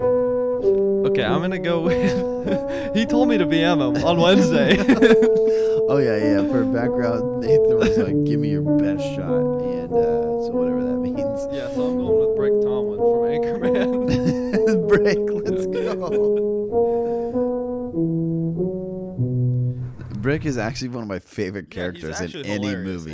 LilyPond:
\new Staff \with { instrumentName = "tuba" } { \time 4/4 \tempo 4 = 97 b4 g4 fis4 b4 | cis'4 d'4. cis'8 b4 | a2 d'8 c'8 b4 | a4 d4 d'8 cis'8 b4 |
ais4 b4 cis'4 b8 a8 | gis4 ais4 b4. a8 | gis4 fis4 gis4 ais4 | b4 e4 fis4 b,4 | }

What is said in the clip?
Okay, I'm gonna go with. he told me to BM him on Wednesday. oh yeah, yeah. For background, Nathan was like, "Give me your best shot," and uh, so whatever that means. yeah, so I'm going with Brick Tamland from Anchorman. Brick, Let's go. Brick is actually one of my favorite Yeah, characters in any hilarious, movie.